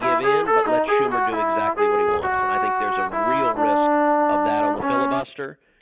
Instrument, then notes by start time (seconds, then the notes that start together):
trombone
0.01 E4
0.23 G#4
0.46 A4
0.65 D#4
0.87 G#4
1.11 F#4
1.32 E4
1.76 G#4
2.22 F#4
3.11 E4
3.56 D4
4.81 C#4